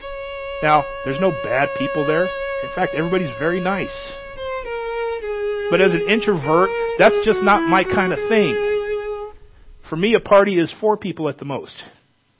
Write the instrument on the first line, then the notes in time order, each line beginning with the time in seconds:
violin
0.00 C#5
4.36 C5
4.64 A#4
5.21 G#4
6.41 A#4
6.98 G#4
7.28 F#4
7.54 E4
7.85 F#4
8.14 G#4